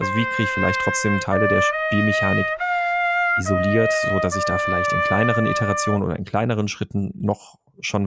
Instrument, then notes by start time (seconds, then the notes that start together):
trumpet
0.00 C5
1.30 D5
1.71 D#5
2.59 F5
3.45 D#5
4.31 D5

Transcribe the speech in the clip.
Also wie kriege ich vielleicht trotzdem Teile der Spielmechanik isoliert, so dass ich da vielleicht in kleineren Iterationen oder in kleineren Schritten noch schon